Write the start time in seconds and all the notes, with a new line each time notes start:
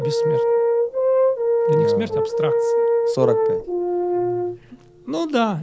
0.00 A#4
0.93 C5
1.36 A#4
2.09 A4
2.29 A#4
3.18 A4
3.66 F4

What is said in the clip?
бессмертны. Для них да. смерть абстракция. 45. Ну да,